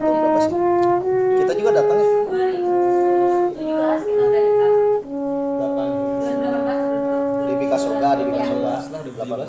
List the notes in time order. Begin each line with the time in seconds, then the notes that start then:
0.00 D#4
0.50 F4
1.01 F#4
1.51 G#4
2.27 F#4
2.52 F4
3.55 D#4
4.01 G#4
5.02 C#4